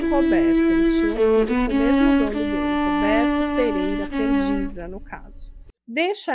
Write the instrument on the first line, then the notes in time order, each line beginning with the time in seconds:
viola
0.00 E4
1.16 A3
1.48 B3
1.69 C#4
2.33 D4
4.10 C#4